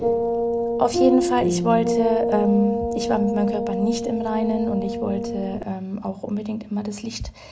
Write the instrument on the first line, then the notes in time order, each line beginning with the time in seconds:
tuba
0.00 A#3
0.93 F4
1.40 F3
1.83 A#3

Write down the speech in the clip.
Auf jeden Fall, ich wollte, ähm, ich war mit meinem Körper nicht im Reinen und ich wollte ähm, auch unbedingt immer das Licht